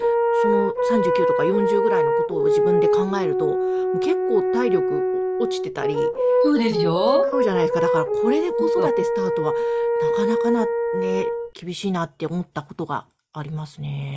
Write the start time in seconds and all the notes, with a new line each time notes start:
0.00 A#4
0.76 B4
1.52 A#4
2.30 G#4
3.07 F#4
5.78 G#4
5.94 A#4
6.15 B4
6.55 A#4
6.72 G#4
6.92 C#5
7.30 B4
7.51 A#4
7.69 B4
8.07 G#4
8.45 A#4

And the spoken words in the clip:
その39とか40ぐらいのことを自分で考えると、もう結構体力落ちてたり、そうでしょ違うじゃないですか。だからこれで子育てスタートは、なかなかな、ね、厳しいなって思ったことがありますね。